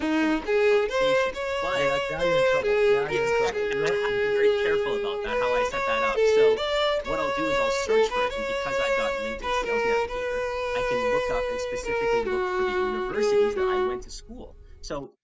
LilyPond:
\new Staff \with { instrumentName = "violin" } { \time 4/4 \tempo 4 = 137 dis'4 gis'4 c''4 cis''4~ | cis''4 c''4 gis'4 ais'4 | gis'1 | b'4 cis''4 a'4 d''4 |
cis''2 a'8 b'8 cis''4~ | cis''4. b'8 ais'4 b'4~ | b'2. ais'4 | fis'2 gis'4 fis'4 | }